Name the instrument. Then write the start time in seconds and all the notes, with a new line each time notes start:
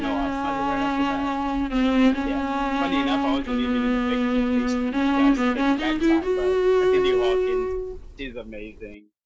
viola
0.00 C#4
1.70 C4
2.14 C#4
3.46 B3
4.92 C#4
5.37 B3
5.56 C#4
5.78 D#4
6.00 E4
6.22 F#4